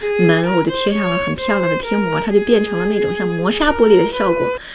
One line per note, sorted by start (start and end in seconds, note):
0.00 0.43 G#4
0.43 0.66 A#4
0.68 0.90 C5
0.90 1.36 C#5
1.36 1.82 C5
1.82 2.28 A#4
2.28 3.66 G#4
3.66 4.12 A#4
4.12 4.58 B4